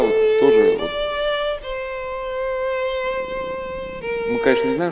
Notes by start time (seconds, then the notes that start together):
0.00 A4
0.78 D5
1.63 C5
4.01 A#4